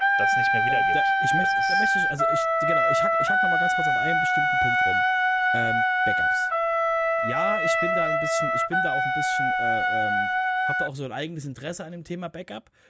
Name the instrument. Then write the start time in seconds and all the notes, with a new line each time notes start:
trumpet
0.00 G5
2.18 E5
3.27 F#5
6.51 E5
8.71 F#5